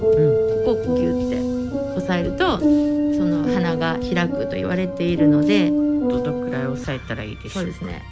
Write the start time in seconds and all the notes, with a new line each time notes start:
0.00 A3
0.86 B3
1.71 C#4
2.60 D4
3.44 B3
4.28 C#4
5.17 D4
6.01 B3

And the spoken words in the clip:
うん、ここをギュって押さえるとその花が開くと言われているのでどのくらい押さえたらいいでしょうそうですね。